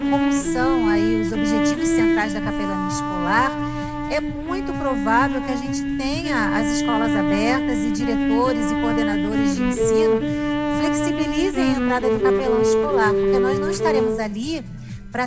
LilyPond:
\new Staff \with { instrumentName = "viola" } { \time 4/4 \tempo 4 = 135 cis'4 e'2 d'4 | e'4 d'2.~ | d'2 cis'2~ | cis'2 d'2~ |
d'2 cis'4 d'4~ | d'4 cis'8 b8 a4 d'4~ | d'2 c'8 b8 a8 g8 | a4 g2 a4 | }